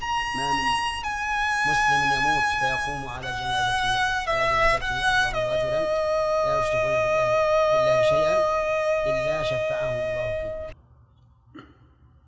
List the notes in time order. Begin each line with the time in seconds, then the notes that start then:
0.00 A#5
1.03 G#5
3.22 F#5
4.26 E5
4.81 F#5
5.33 D#5